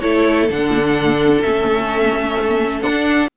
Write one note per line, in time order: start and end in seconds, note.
0.00 0.49 A3
0.00 0.48 E4
0.00 3.28 A4
0.00 0.47 C#5
0.49 1.43 D3
0.49 1.42 D4
0.49 1.41 F#5
1.41 2.81 A3
1.41 2.83 C#4
1.41 2.82 E5
2.81 3.28 D4
2.81 3.28 F#5